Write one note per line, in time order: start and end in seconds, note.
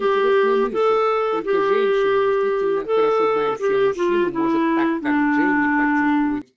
0.00 0.71 G4
0.72 1.43 A4
1.44 2.85 G4
2.85 3.57 A4
3.59 3.94 G4
3.94 4.31 F4
4.31 5.00 E4
5.00 6.42 D4